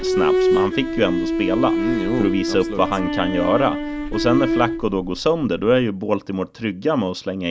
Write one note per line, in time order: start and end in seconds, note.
0.00 0.69 F#4
0.69 2.76 E4
2.76 4.11 D4
4.11 4.80 E4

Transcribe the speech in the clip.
snaps, men han fick ju ändå spela Mm, jo, för att visa upp absolut. vad han kan göra. Och sen när Flacco då går sönder, då är ju Baltimore trygga med att slänga